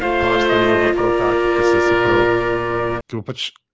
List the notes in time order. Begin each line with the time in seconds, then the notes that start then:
0.00 A3 F4 C5 F5
0.48 D#5
0.93 A#3 A#4 D5
1.90 A#2